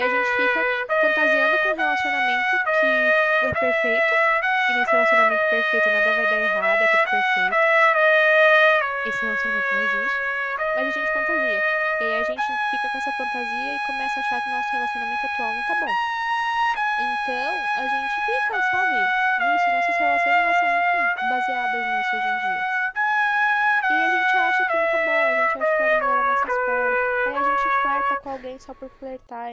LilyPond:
\new Staff \with { instrumentName = "trumpet" } { \time 4/4 \tempo 4 = 68 b'4 dis''4 fis''4 dis''4 | e''4 fis''8 e''8 dis''4. e''8 | fis''8 e''8 dis''4 cis''2 | dis''2 gis''2~ |
gis''2 ais''4 gis''4~ | gis''4 fis''4 f''2 | fis''2 gis''4 fis''4 | e''4 dis''8 cis''8 b'4 cis''4 | }